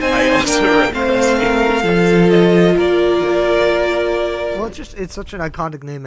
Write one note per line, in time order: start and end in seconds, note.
0.00 0.46 C4
0.00 0.45 D#4
0.00 0.44 C5
0.00 0.46 G#5
0.44 0.92 A#3
0.44 0.91 D4
0.44 0.90 A#4
0.44 0.92 G5
0.92 1.83 A3
0.92 1.83 C4
0.92 1.38 C5
0.92 2.30 F5
1.38 1.82 A#4
1.82 2.75 F3
1.82 4.60 F4
1.82 2.75 A4
2.30 2.76 D#5
2.76 4.61 A#3
2.76 4.61 A#4
2.76 4.64 D5